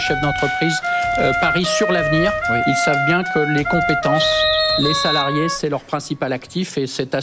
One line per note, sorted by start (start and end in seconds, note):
0.00 0.80 F#5
0.81 1.61 F5
1.63 2.41 D#5
2.41 3.21 F5
3.21 3.61 F#5
3.64 4.02 F5
4.02 4.82 D#5
4.82 5.62 C#5